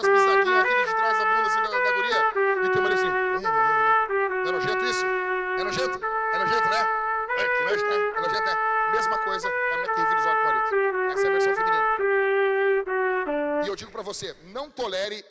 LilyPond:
\new Staff \with { instrumentName = "trumpet" } { \time 4/4 \tempo 4 = 140 g'4 fis'8 b'8 a'2 | b'4 a'8 g'8 fis'2 | a'4. g'8 fis'2~ | fis'2 a'2~ |
a'4 b'4 gis'4 a'4~ | a'2 b'4 a'4~ | a'4 g'8 fis'8 g'4 a'4 | g'2 fis'4 d'4 | }